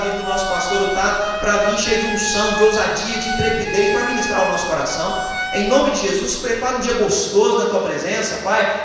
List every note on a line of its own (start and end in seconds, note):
0.00 1.20 F#5
1.20 1.81 D#5
1.83 3.06 G#5
3.06 3.64 F#5
3.64 4.86 G#5
4.86 6.08 F#5